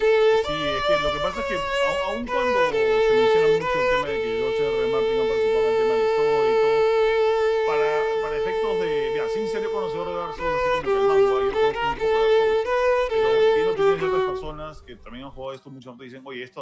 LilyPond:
\new Staff \with { instrumentName = "violin" } { \time 4/4 \tempo 4 = 133 a'4 d''2 cis''4~ | cis''4 b'4 a'2 | b'4 a'2.~ | a'1~ |
a'1~ | a'2. b'4 | g'4. a'8 ais'8 a'4. | b'4 a'4. g'8 fis'4 | }